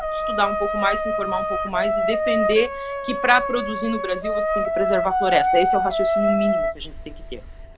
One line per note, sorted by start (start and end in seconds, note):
0.00 1.69 D#5
1.72 2.11 E5
2.11 2.54 D#5
2.54 4.22 C#5
4.22 4.64 D#5
4.64 5.06 E5
5.07 5.90 F#5
5.90 6.74 E5